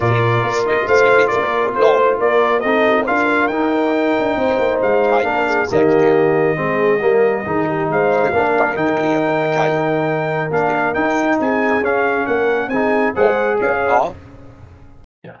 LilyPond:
<<
  \new Staff \with { instrumentName = "trumpet" } { \time 4/4 \tempo 4 = 137 d''4. dis''8 f''4 d''4 | c''4 d''4 dis''4 f''4 | g''2. f''4~ | f''4 dis''2.~ |
dis''2 f''2 | g''1 | f''4 g''4 gis''4 f''4 | fis''4 gis''4 fis''4 f''4 | }
  \new Staff \with { instrumentName = "horn" } { \time 4/4 ais'2 c''4 ais'4 | c''4 ais'4 a'4 ais'4~ | ais'2 c''2 | ais'8 gis'8 g'2 gis'4 |
ais'4 gis'8 g'8 c''4 ais'4~ | ais'1~ | ais'2 gis'2 | ais'4 gis'4 c''4 cis''4 | }
  \new Staff \with { instrumentName = "trombone" } { \time 4/4 f'1~ | f'2 dis'4 f'4 | dis'1 | d'4 ais2 c'4 |
ais4 dis'2 d'4 | dis'1 | d'4 dis'2 cis'4~ | cis'4 dis'4 gis'2 | }
  \new Staff \with { instrumentName = "tuba" } { \time 4/4 ais,4 ais4 a4 ais4 | a4 ais4 c'4 d'4 | dis'4. d'8 c'8 ais8 gis4 | ais4 dis2 gis4 |
g4 dis4 gis4 ais4 | dis1 | ais4 dis'4 c'4 cis'4 | ais4 c'4 gis4 cis'4 | }
>>